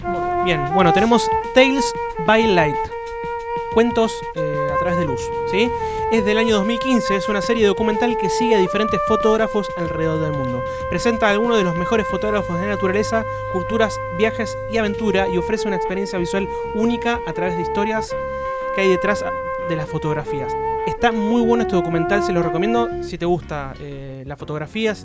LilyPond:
\new Staff \with { instrumentName = "flute" } { \time 4/4 \tempo 4 = 83 f'4 g'8 a'8 ais'4 a'4 | ais'2 c''4 ais'4 | a'8 b'8 c''4. ais'8 a'4 | d''4 c''2.~ |
c''1~ | c''8 ais'4 a'8 ais'2 | a'4 c''2~ c''8 ais'8 | a'4 ais'8 fis'8 f'2 | }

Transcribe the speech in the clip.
Muy bueno. Bien, bueno, tenemos Tales by Light. Cuentos eh, a través de luz, ¿sí? Es del año 2015, es una serie documental que sigue a diferentes fotógrafos alrededor del mundo. Presenta a algunos de los mejores fotógrafos de naturaleza, culturas, viajes y aventura y ofrece una experiencia visual única a través de historias que hay detrás de las fotografías. Está muy bueno este documental, se lo recomiendo si te gusta eh, la fotografía, si